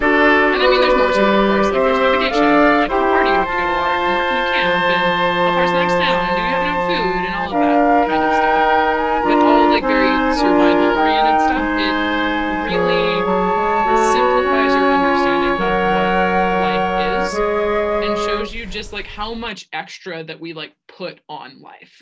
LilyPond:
<<
  \new Staff \with { instrumentName = "flute" } { \time 4/4 \tempo 4 = 104 d''2. e''4 | f''4 g''4 a''2~ | a''1~ | a''4 f''4 g''4. gis''8 |
ais''4 gis''2 g''4 | gis''2. a''4~ | a''4 gis''2 fis''4~ | fis''2 dis''2 | }
  \new Staff \with { instrumentName = "oboe" } { \time 4/4 a'4 b'2 c''4 | d''4 c''2.~ | c''1~ | c''4 ais'2.~ |
ais'4 c''4 ais'2 | c''2 cis''2~ | cis''1~ | cis''1 | }
  \new Staff \with { instrumentName = "clarinet" } { \time 4/4 fis'2 g'2 | a'4 g'4 f'2~ | f'1~ | f'2 dis'2 |
f'4 dis'4 f'4 dis'4~ | dis'2 gis'2 | fis'2 f'4 ais'4~ | ais'2 gis'2 | }
  \new Staff \with { instrumentName = "bassoon" } { \time 4/4 d'4 b4 g4 c'4 | d'4 e'4 f'2 | f1~ | f4 d'4 dis'2 |
d'4 c'4 d'4 dis'4 | gis2 f4 fis8 gis8 | a8 b8 cis'2 fis4~ | fis2 gis2 | }
>>